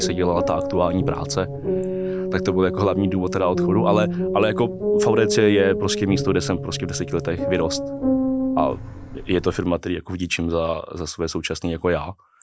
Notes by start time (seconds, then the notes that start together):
0.00 F#3
0.35 C#4
0.99 C#3
1.65 F#3
3.53 F3
4.18 F#3
4.80 G#3
6.10 C#3
7.37 C#4
8.02 C4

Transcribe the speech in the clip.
se dělala ta aktuální práce. Tak to byl jako hlavní důvod teda odchodu, ale, ale jako Faurece je prostě místo, kde jsem prostě v deseti letech vyrost. A je to firma, který jako vděčím za, za své současné jako já,